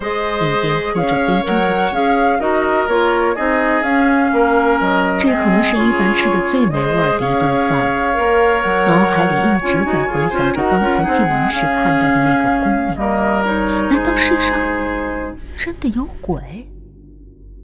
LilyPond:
<<
  \new Staff \with { instrumentName = "flute" } { \time 4/4 \tempo 4 = 125 dis''2 f''4 fis''4 | f''4 dis''4 cis''4 dis''4 | f''2 dis''2 | cis''2 dis''4 f''4~ |
f''2 fis''2 | gis''2 fis''2 | f''2. dis''4 | cis''4 c''2. | }
  \new Staff \with { instrumentName = "oboe" } { \time 4/4 c''2 cis''2~ | cis''4 ais'2 gis'4~ | gis'4 ais'2 gis'4~ | gis'2 c''4 cis''4~ |
cis''1~ | cis''4. c''8 ais'4 gis'4~ | gis'2. ais'4~ | ais'4 gis'2. | }
  \new Staff \with { instrumentName = "clarinet" } { \time 4/4 gis'2. ais'4 | gis'4 fis'4 f'4 dis'4 | cis'2. c'4 | f'2 gis'2~ |
gis'4 ais'2. | f'8 fis'8 gis'8 f'8 fis'8 f'8 dis'8 c'8 | cis'2. ais4 | dis'1 | }
  \new Staff \with { instrumentName = "bassoon" } { \time 4/4 gis2 cis'4 fis4 | cis'4 dis'4 ais4 c'4 | cis'4 ais4 fis4 gis4 | cis2 gis4 cis'4~ |
cis'4 ais4 fis2 | cis'8 dis'8 f'8 cis'8 dis'8 cis'8 c'8 gis8 | cis'2. g4~ | g4 gis2. | }
>>